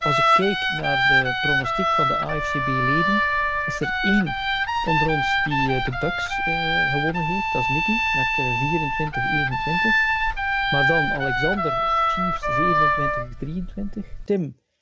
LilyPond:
\new Staff \with { instrumentName = "oboe" } { \time 4/4 \tempo 4 = 145 e''4 fis''4 g''4 fis''4 | e''4. d''2~ d''8~ | d''4~ d''16 fis''4 g''4 ais''8 a''16~ | a''16 g''4 a''8 g''8 f''4 g''8.~ |
g''4~ g''16 a''2~ a''8.~ | a''2 g''4 a''4~ | a''4 g''2 fis''4 | e''2 d''2 | }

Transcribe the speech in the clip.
Als ik kijk naar de pronostiek van de AFCB-leden, is er één onder ons die uh, de Bucks uh, gewonnen heeft. Dat is Nicky met 24-21. Maar dan Alexander, Chiefs 27-23. Tim